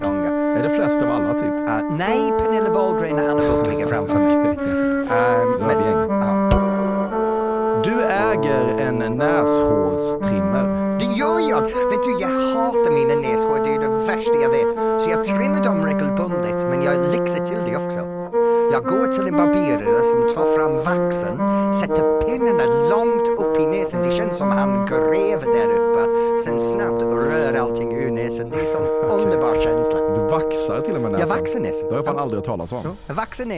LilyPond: \new Staff \with { instrumentName = "bassoon" } { \time 4/4 \tempo 4 = 59 d'2 a4 d4 | d'8 cis'8 b8 a8 g4 a4 | a,4 d4 g4 a8 b8 | c'8 ais8 a4 ais8 a8 g4 |
f2 ais8 c'8 d'8 ais8 | dis8 f8 g8 dis8 ais4 dis8 f8 | g8 dis8 ais4 ais,2 | dis1 | }